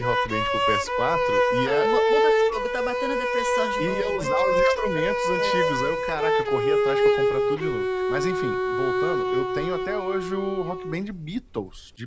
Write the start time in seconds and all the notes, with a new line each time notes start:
0.00 B4
0.29 C#5
0.86 B4
1.68 A4
2.52 B4
4.23 C5
4.76 B4
6.18 A4
6.45 G#4
7.60 F#4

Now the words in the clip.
Rock Band pro PS4 e. Ah, muda o jogo, tá batendo a depressão de ia novo. Ia usar os instrumentos lançamentos antigos. Aí eu, caraca, corri atrás para comprar tudo de novo. Mas enfim, voltando, eu tenho até hoje o Rock Band Beatles de